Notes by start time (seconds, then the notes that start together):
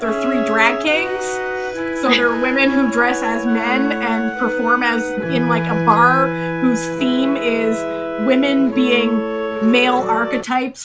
0.00 C#4 G#4 C#5 E5
0.85 D#4 F#4 B4 F#5
1.72 E4 G#5
2.19 D#4
2.62 C#4 C#5
3.06 B3
3.45 A3 F#5
4.34 B3 D#4 B4
5.20 E3 E4 G#5
6.97 G#3 E5
8.69 A3 A4 C#5
9.55 G#3 F#4
9.99 F#3 D5